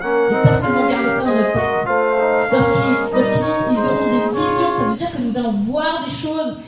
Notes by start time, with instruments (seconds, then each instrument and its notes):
0.00 bassoon A#3, trombone C#4, horn A#4, trumpet F#5
0.31 bassoon C4, trombone D#4
0.61 bassoon C#4, trombone F4, horn G#4, trumpet F5
0.94 trombone G4, horn A#4
1.25 bassoon G#3, trombone G#4, horn C5, trumpet D#5
1.56 trombone F#4, horn A#4
1.85 bassoon A3, trombone F4, horn C5, trumpet F5
2.19 trombone D#4
2.48 bassoon A#3, trombone C#4, horn A#4
2.78 bassoon G#3
3.11 bassoon G3, trombone D#4, trumpet D#5
3.39 bassoon D#3, trumpet C#5
3.74 bassoon G#3, horn G#4, trumpet C5
4.33 bassoon C#3, trombone F4, trumpet C#5